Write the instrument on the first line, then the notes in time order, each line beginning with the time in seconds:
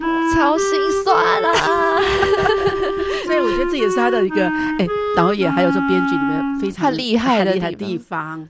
clarinet
0.00 E4
0.53 G4
1.05 A4
1.63 G4
3.24 F4
3.76 F#4
4.27 D#4
4.85 G#4
5.37 C#4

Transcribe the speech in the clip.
超心酸啊！所以我觉得这也是他的一个哎，导演还有说编剧里面非常厉害的地地方。